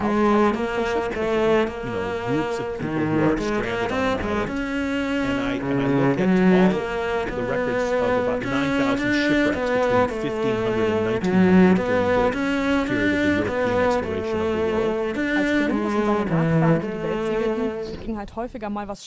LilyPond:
\new Staff \with { instrumentName = "cello" } { \time 4/4 \tempo 4 = 107 gis4 ais4 a4 ais4~ | ais4 dis4 gis8 ais8 c'8 gis8 | cis'2 cis4 fis4 | ais4 b2 cis'4 |
d'4 b4 a2 | fis4 b4 cis'4 d'4 | b4 a2 d'4 | gis4 e4 a2 | }